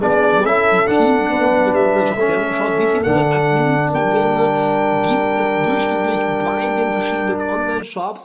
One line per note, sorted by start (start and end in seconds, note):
0.00 0.44 B3
0.00 0.43 D4
0.00 0.42 G#4
0.00 0.45 D5
0.42 0.88 C#4
0.42 0.86 E4
0.42 1.29 A4
0.42 0.87 E5
0.86 2.16 D4
0.86 1.31 D4
0.86 1.74 F#5
1.29 1.73 B3
1.29 2.16 B4
1.73 2.15 G3
1.73 3.03 E5
2.15 3.02 A3
2.15 3.05 C#4
2.15 3.88 A4
3.03 3.93 D3
3.03 7.83 D4
3.03 3.90 F#5
3.88 7.83 G3
3.88 7.80 A#4
3.88 7.38 G5
7.38 7.82 D5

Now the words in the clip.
Beispiel auch noch die Teamgröße des Online-Shops. Wir haben geschaut, wie viele Admin-Zugänge gibt es durchschnittlich bei den verschiedenen Online-Shops.